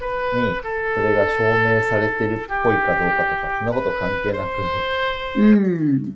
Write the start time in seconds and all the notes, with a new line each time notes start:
0.00 B4
0.63 A4
2.48 G4
3.71 B4
4.32 C5